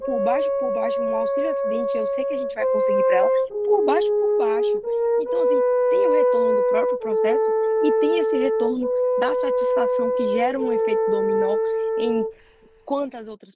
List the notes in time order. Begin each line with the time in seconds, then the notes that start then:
0.00 C#5
2.59 C5
3.50 G#4
4.83 A#4
5.25 B4
7.00 A4
8.81 B4
10.57 A4